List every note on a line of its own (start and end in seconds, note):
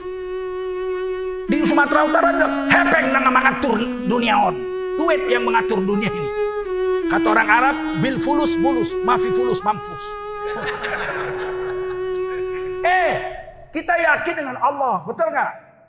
0.00 1.47 F#4
1.47 1.85 E4
1.85 2.18 D#4
2.18 2.92 C#4
2.96 4.42 B3
4.42 5.90 F#4
5.92 6.65 G#4
6.65 7.02 F#4
7.02 7.39 E4
7.40 8.14 D#4
8.15 8.89 E4
8.89 9.59 F#4
9.59 11.08 G#4
11.09 13.32 F#4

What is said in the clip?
Di Sumatera Utara hepeng nang mengatur dunia on. Duit yang mengatur dunia ini. Kata orang Arab, bil fulus bulus, mafi fulus mampus. eh, kita yakin dengan Allah, betul nggak?